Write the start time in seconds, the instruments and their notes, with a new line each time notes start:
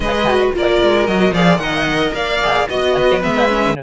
0.00 cello G#3, viola G#4, violin B4 D#5
0.27 viola F#4
0.53 cello A#3, viola F4, violin A#4 D5
0.82 cello G#3
1.06 cello F#3, viola F#4, violin D#5
1.32 cello F3, viola G#4, violin D5 F5
1.57 cello D#3, viola A#4, violin D#5 F#5
2.14 cello A#3, violin D5 F5
2.42 viola G#4
2.68 cello B3, viola F#4, violin D#5
2.95 violin B4
3.21 cello G#3, viola B3, violin E5
3.48 viola C#4